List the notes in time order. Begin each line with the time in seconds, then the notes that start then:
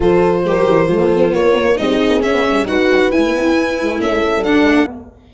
0.00 F3 F4 A4 C5
0.46 G4 A#4
0.68 E3
0.86 F3 F4 A4
1.33 A#3 A#4 C#5
1.75 C4 D#4 G#4 D#5
2.20 C#4 E5
2.64 D#4 F#4 B4 F#5
3.10 E4 G#5
4.00 C#4 A4 E5
4.43 D4 F#5